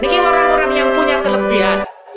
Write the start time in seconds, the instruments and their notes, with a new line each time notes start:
0.00 bassoon B3, clarinet G4, oboe D5, flute F5
0.60 bassoon C4, oboe C5, flute E5
1.23 bassoon G3, oboe B4, flute D5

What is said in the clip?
Niki orang-orang yang punya kelebihan.